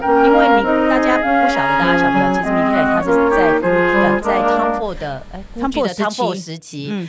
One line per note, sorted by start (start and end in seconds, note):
0.00 0.61 A#3
0.00 0.62 C#4
0.00 0.90 A#4
0.00 0.31 G5
0.32 0.62 F5
0.61 1.22 C4
0.61 1.22 D#4
0.61 1.22 D#5
0.94 2.72 G#4
1.22 2.42 C#4
1.22 1.80 C#4
1.22 1.52 F5
1.54 1.84 A#5
1.80 2.10 F3
1.80 2.43 G#5
2.13 2.43 F#3
2.42 3.03 G#3
2.42 3.02 C4
2.42 3.00 D#5
2.72 3.02 F#4
3.00 3.63 A#3
3.00 3.31 C#4
3.00 3.60 C#5
3.06 3.30 F4
3.30 3.61 D#4
3.30 3.60 G4
3.61 3.92 F3
3.61 4.21 F4
3.61 4.22 G#4
3.61 4.21 C5
3.92 4.19 G3
4.19 4.79 G#3
4.19 4.83 A#3
4.19 4.83 D4
4.19 4.83 A#4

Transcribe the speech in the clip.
因为米大家不晓得，大家晓不晓得？其实米凯雷他是在 Gucci 呃，在 Tom Ford 的哎 Gucci 的 Tom Ford 时期，